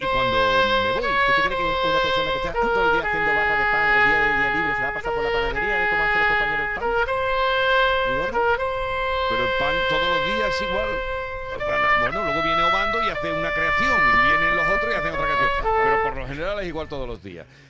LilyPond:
\new Staff \with { instrumentName = "oboe" } { \time 4/4 \tempo 4 = 119 c''2 cis''4 c''4~ | c''4 ais'4 gis'2~ | gis'2 ais'4 gis'4~ | gis'4. ais'8 c''2~ |
c''8 ais'8 c''2.~ | c''2. d''4 | e''2 d''2~ | d''2 cis''4 a'4 | }